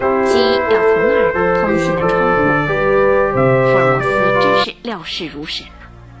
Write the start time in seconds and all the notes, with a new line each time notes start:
0.00 C4 E4 G4 C5
0.34 B3
0.66 A3 A4
0.99 B4
1.32 F3 A4 C5
1.66 E3 G4
1.99 F3 A4 D5
2.35 D3
2.67 G3 G4 B4
3.31 C3 C5 E5
3.99 G3 B4 D5
4.34 F4